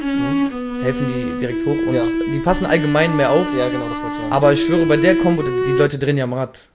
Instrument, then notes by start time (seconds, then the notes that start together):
viola
0.00 C#4
0.50 B3
1.49 E4
2.47 D4
4.41 E4
5.38 F#4